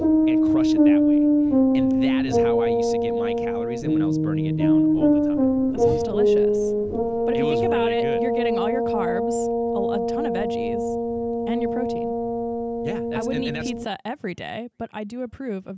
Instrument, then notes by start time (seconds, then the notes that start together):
tuba
0.00 D#4
0.75 D4
1.50 C4
2.30 A#3
3.83 D#3
4.59 D#4
5.00 D4
5.36 C4
5.78 A#3
6.11 G#3
6.93 A#3